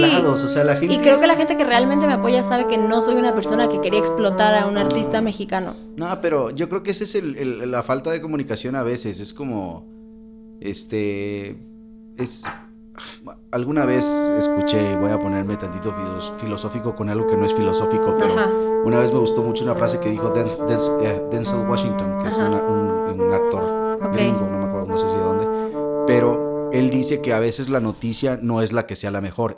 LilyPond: \new Staff \with { instrumentName = "bassoon" } { \time 4/4 \tempo 4 = 70 cis'4 d'4 g4 a4 | d8 e8 fis8 d8 a2~ | a1~ | a1 |
d'2 gis2 | a2. f8 e8 | d4 g4 a4 ais8 a8 | g4 a4 d2 | }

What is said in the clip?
lados, o sea, la gente... Y creo que la gente que realmente me apoya sabe que no soy una persona que quería explotar a un artista No. mexicano. No, pero yo creo que esa es el- el- la falta de comunicación a veces. Es como, este, es... Alguna vez escuché, voy a ponerme tantito filos- filosófico con algo que no es filosófico, pero Ajá. una vez me gustó mucho una frase que dijo eh, Denzel Washington, que es una- un, un actor gringo, no me acuerdo, no sé si de dónde, pero él dice que a veces la noticia no es la que sea la mejor,